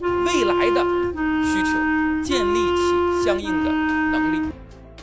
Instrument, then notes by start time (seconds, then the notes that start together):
clarinet
0.00 F4
1.13 D#4
2.27 F4
3.41 D#4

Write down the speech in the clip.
未来的需求。建立起相应的能力，